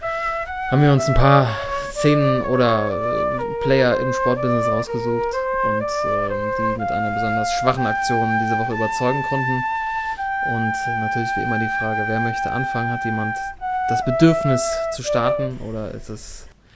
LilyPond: \new Staff \with { instrumentName = "flute" } { \time 4/4 \tempo 4 = 124 e''4 fis''4 e''8 d''8 cis''4 | d''4 cis''4 d''4 ais'4 | c''4 d''4 ais'4 c''4 | d''4 c''4 f''2 |
g''2 a''2~ | a''4 g''2.~ | g''1 | fis''4 e''2 d''4 | }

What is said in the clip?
haben wir uns ein paar Szenen oder äh, Player im Sportbusiness rausgesucht und ähm, die mit einer besonders schwachen Aktion diese Woche überzeugen konnten. Und natürlich wie immer die Frage, wer möchte anfangen? Hat jemand das Bedürfnis zu starten oder ist es,